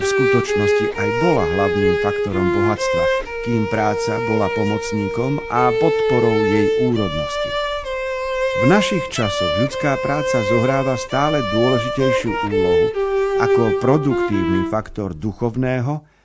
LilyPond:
\new Staff \with { instrumentName = "violin" } { \time 4/4 \tempo 4 = 130 g'4 gis'4 ais'4 gis'4~ | gis'4 f'4 c''4 ais'4~ | ais'1 | a'2. d''4~ |
d''4 c''2~ c''8. e''16 | d''4 c''2. | d''2 c''8 ais'8 a'4 | g'2~ g'8 f'8 e'4 | }